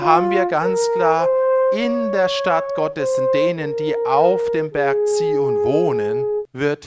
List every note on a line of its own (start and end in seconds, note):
0.00 0.55 F4
0.61 1.17 A#4
1.17 1.76 C5
1.76 2.94 C#5
2.96 3.55 C5
3.57 4.72 A#4
4.72 6.45 G#4